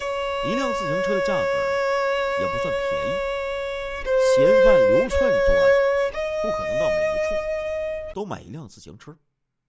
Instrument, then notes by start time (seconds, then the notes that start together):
violin
0.00 C#5
4.04 C5
5.09 C#5
6.13 D#5